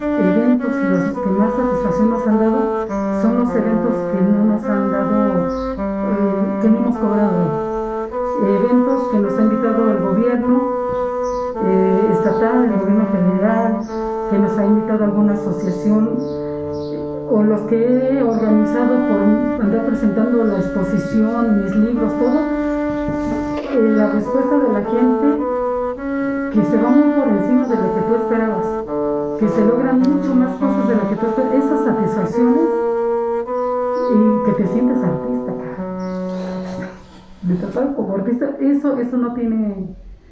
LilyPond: \new Staff \with { instrumentName = "bassoon" } { \time 4/4 \tempo 4 = 52 d'8 cis'8 b4 a8 g8 f4 | c'4 g4 a4 b4 | c'4 b4 a4 g4 | a4 d2. |
d'4 cis'2 d'4~ | d'8 cis'8 b8 a8 b8 cis'8 d'4 | a4 d8 e8 fis8 g8 a4 | ais4 b4 b,4 fis4 | }